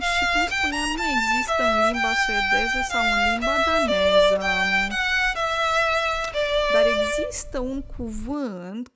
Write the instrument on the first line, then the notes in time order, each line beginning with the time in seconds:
violin
0.00 F5
0.50 G5
0.72 A#5
0.97 A5
1.47 E5
1.93 G5
2.89 F5
3.41 E5
3.87 D5
4.41 G5
4.90 F#5
5.35 E5
6.33 D5